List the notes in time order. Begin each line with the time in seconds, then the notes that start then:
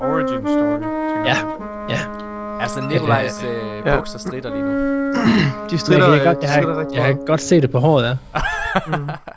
0.00 C4
0.42 D4
0.79 D#4
1.58 G#3
4.47 C#4
5.24 G#3
6.06 C#3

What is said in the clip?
origin story, tænker Ja. jeg på. Ja. Altså, Nikolajs øh, Ja. bukser strider lige nu. De Jeg, strider, øh, godt, jeg, har, jeg kan meget. godt se det på håret, ja.